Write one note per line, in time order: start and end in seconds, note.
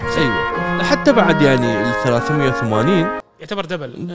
0.00 0.52 A#3
0.00 1.08 F4
0.00 0.52 A#4
0.00 1.61 C#5
0.52 1.08 F3
0.52 1.06 G#4
1.08 1.61 G3
1.08 2.16 D#4
1.08 1.60 A#4
1.60 2.16 G#3
1.60 2.14 G#4
1.60 2.16 C5
2.15 2.70 A#3
2.15 2.69 C#4
2.15 2.38 F#4
2.15 2.68 C#5
2.38 2.65 F4
2.68 3.20 C4
2.68 3.20 D#4
2.68 3.20 G#4
2.68 3.20 D#5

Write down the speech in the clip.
زين. أيوه. لحتى بعد يعني ال 380 يعتبر double.